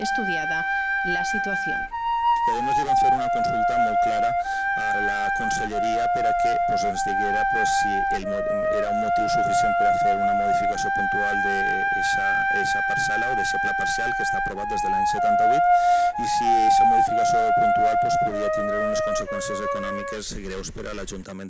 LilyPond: \new Staff \with { instrumentName = "flute" } { \time 4/4 \tempo 4 = 95 g''2. ais''4 | gis''8 g''8 f''2 g''4~ | g''4 f''2 g''4~ | g''4 dis''4 f''2~ |
f''4 g''2.~ | g''2. gis''4 | f''4. gis''8 g''4 f''4~ | f''4 dis''4. cis''4. | }